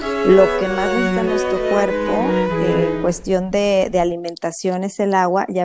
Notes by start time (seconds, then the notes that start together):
0.00 C#4 G#4 C#5 E5
0.33 B3
0.61 A#3 F#4 F#5
0.95 F#3
1.24 B3 D#5
1.54 A3 B4
1.86 G#3 D#4 B4
2.19 F#3 A#4
2.48 E3 E4 G#4
2.80 D#4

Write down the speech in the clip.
lo que más necesita nuestro cuerpo en cuestión de, alimentación es el agua y a